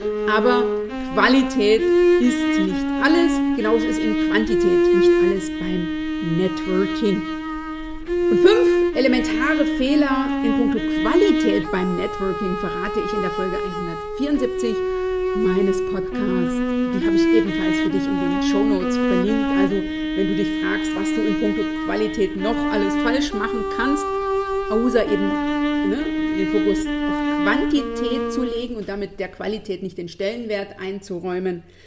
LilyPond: \new Staff \with { instrumentName = "viola" } { \time 4/4 \tempo 4 = 67 gis4 c'4 f'8 dis'8 cis'4 | dis'4 f'4 dis'2~ | dis'4 f'4 dis'4 cis'4 | dis'4 gis'2. |
fis'2 b4 e'8 dis'8 | cis'4 b8 cis'8 dis'2~ | dis'4 d'4 g'2 | d'4 dis'4 d'4 ais4 | }